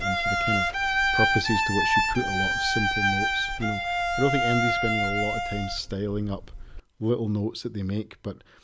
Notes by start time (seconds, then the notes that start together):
0.00 F5
0.73 G5
1.44 A5
2.15 G5
3.61 F5